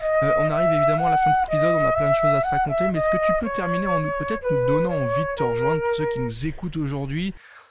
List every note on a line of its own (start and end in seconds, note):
0.00 0.49 D#5
0.49 0.98 E5
0.98 1.46 F#5
1.48 1.95 D#5
1.95 2.43 E5
2.43 2.67 F#5
2.68 2.92 E5
2.93 3.42 D#5
3.44 4.41 C#5
4.42 4.88 B4
4.88 5.37 C#5
5.37 6.34 A#4